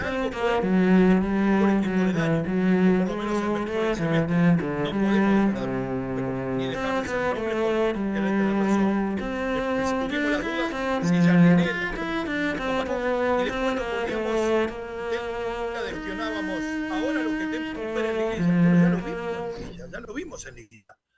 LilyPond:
\new Staff \with { instrumentName = "cello" } { \time 4/4 \tempo 4 = 98 c'8 ais8 fis4 g4 fis8 e8 | fis4 gis4 a8 e8 f8 d8 | g4 c2 c'8 b8 | a4 g2 c'4~ |
c'8 d'8 e'8 c'8 f4 f'8 e'8 | d'8 c'8 b4 c'8 ais8 a4 | ais2 dis'2~ | dis'4 a4 f4 ais4 | }